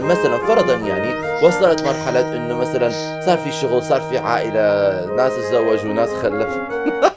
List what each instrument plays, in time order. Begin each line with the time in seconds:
0.00 tuba G#3, trombone D#4, horn G#4, trumpet C5
0.40 tuba G3, trombone F4, trumpet D5
0.61 tuba F3
0.80 tuba G3, trombone D#4, horn A#4, trumpet D#5
1.02 tuba D#3
1.22 tuba A#3, trumpet F5
1.45 trombone D4
1.65 tuba D#3, trombone D#4, trumpet G5
5.04 tuba G#3, horn C5, trumpet D#5
5.41 trombone G#4
5.64 tuba A#3
5.84 tuba C4, trombone D#4, horn G#4
6.02 tuba G#3, trombone C4
6.26 tuba C#4, trombone C#4, trumpet F5
6.48 tuba C4
6.67 tuba A#3, horn A#4, trumpet F#5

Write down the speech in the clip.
مثلا فرضا يعني وصلت مرحلة إنه مثلا صار في شغل صار في عائلة ناس تزوجوا ناس خلفوا.